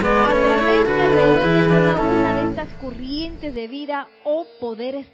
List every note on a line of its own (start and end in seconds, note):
0.00 0.28 G#3
0.00 0.30 B3
0.00 0.56 B4
0.00 0.29 D5
0.28 0.84 A3
0.28 0.58 C#4
0.28 0.85 C#5
0.56 0.85 E4
0.56 1.41 A4
0.85 1.42 D3
0.85 1.13 F#4
0.85 1.96 B4
1.14 1.41 B3
1.41 1.99 E3
1.41 1.69 E4
1.41 1.97 G#4
1.69 1.97 D4
1.96 2.56 A2
1.96 2.54 C#4
1.96 2.54 E4
1.96 2.52 A4